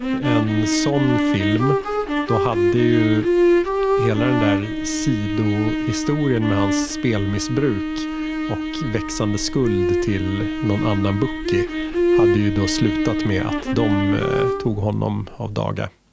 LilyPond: \new Staff \with { instrumentName = "viola" } { \time 4/4 \tempo 4 = 131 c'8 d'8 dis'4 d'4 dis'8 g'8 | gis'8 d'8 g'8 f'8 dis'4 f'4 | g'4 d'4 dis'2~ | dis'2 d'4 dis'4~ |
dis'1~ | dis'4 f'4 dis'2~ | dis'4 f'8 dis'8 f'4 dis'4~ | dis'4. d'16 c'16 d'4 g'4 | }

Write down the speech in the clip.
en sån film, då hade ju hela den där sidohistorien med hans spelmissbruk och växande skuld till någon annan bookie hade ju då slutat med att de eh, tog honom av daga